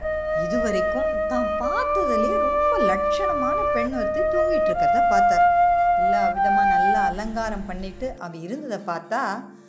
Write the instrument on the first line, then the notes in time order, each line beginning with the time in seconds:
flute
0.00 D#5
1.62 D5
3.90 D#5
4.73 F5
6.33 G5